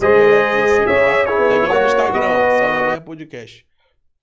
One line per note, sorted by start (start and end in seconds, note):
0.00 0.84 G#3
0.00 1.27 G#4
0.00 0.86 C5
0.00 0.86 D#5
0.86 1.37 C#4
0.86 1.26 C#5
0.86 1.25 E5
1.25 1.69 E4
1.25 1.68 G#4
1.25 2.10 C#5
1.37 1.69 B3
1.69 2.11 A#3
1.69 2.95 F#4
1.69 2.13 C#5
2.12 2.95 B3
2.12 2.95 B4
2.12 2.95 D#5